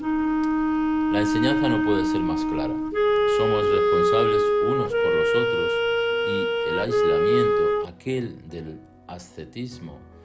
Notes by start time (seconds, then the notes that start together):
0.00 D#4
2.92 G#4
4.89 A#4
6.88 G#4